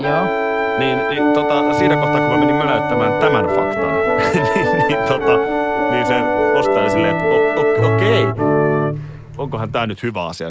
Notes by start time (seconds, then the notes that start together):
0.00 C#4 E4 A4 G5
1.15 D4 F#5
1.77 D3
2.33 D4
2.61 C#4
2.89 B3 B4
3.19 A3
3.47 G3 E5
3.72 A3 C#4 A4
4.04 B3 D4
4.33 C#4 E4 A5
4.61 B3 D4
4.87 C#4 E4 G5
5.19 A3 C#4 F#5
5.46 D4
5.77 C#4
6.05 B3 B4
6.36 A3
6.62 G3 E5
6.92 E3
7.21 A3 A4
7.76 A2 C#4
8.05 G4
8.35 D3 A3 F#4 D5